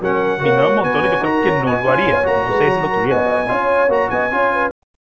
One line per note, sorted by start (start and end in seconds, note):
0.00 0.41 F#3
0.00 0.39 C#4
0.00 0.42 A#4
0.00 0.83 F#5
0.39 0.83 A#3
0.39 1.83 F#4
0.39 0.83 C#5
0.83 1.03 B3
0.83 1.21 B4
0.83 1.24 G#5
1.03 1.20 C#4
1.20 1.41 D#4
1.20 1.62 A#4
1.20 1.65 A#5
1.45 1.65 C#4
1.63 1.84 B3
1.63 1.83 D#5
1.63 2.26 G#5
1.84 2.05 C#4
1.84 2.23 F4
1.84 2.47 C#5
2.06 2.26 B3
2.23 2.47 A#3
2.23 3.46 F#4
2.23 3.09 A#5
2.48 2.65 G#3
2.48 2.65 B4
2.65 3.06 F#3
2.65 2.85 C#5
2.89 3.09 A#4
3.09 3.50 B3
3.09 3.49 D#5
3.09 3.91 G#5
3.48 3.88 C#4
3.48 3.89 F4
3.48 4.11 C#5
3.88 4.08 A#3
3.88 4.30 F#4
3.88 4.09 A#5
4.09 4.31 B3
4.09 4.32 D#5
4.09 4.71 G#5
4.31 4.71 C#4
4.31 4.71 F4
4.31 4.53 C#5
4.53 4.71 B4